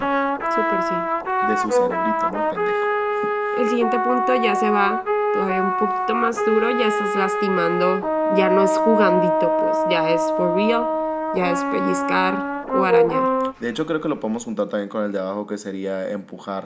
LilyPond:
\new Staff \with { instrumentName = "trombone" } { \time 4/4 \tempo 4 = 142 cis'4 e'2 fis'4 | b8 e'4 dis'8 gis'2~ | gis'4 fis'2. | gis'4 fis'2 gis'4~ |
gis'2. dis'4~ | dis'1~ | dis'2. cis'4~ | cis'2 c'8 ais8 c'4 | }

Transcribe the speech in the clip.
Súper sí. de su cerebrito, ¿no? Pendejo. El siguiente punto ya se va todavía un poquito más duro, ya estás lastimando, ya no es jugandito, pues, ya es for real, ya es pellizcar o arañar. De hecho, creo que lo podemos juntar también con el de abajo, que sería empujar,